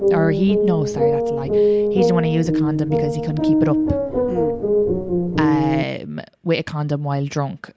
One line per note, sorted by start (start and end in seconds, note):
0.00 0.48 G3
0.48 0.96 G#3
0.98 1.46 A#3
1.48 1.96 G#3
1.96 2.44 A#3
2.44 2.90 D#3
2.90 3.37 A#3
3.37 3.86 D#4
3.87 4.11 C#4
4.14 4.35 B3
4.35 4.59 A#3
4.62 4.86 G#3
4.88 5.08 F#3
5.08 5.32 F3
5.34 5.83 D#3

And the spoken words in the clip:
Or he, no, sorry, that's a lie. He didn't want to use a condom because he couldn't keep it up um, with a condom while drunk.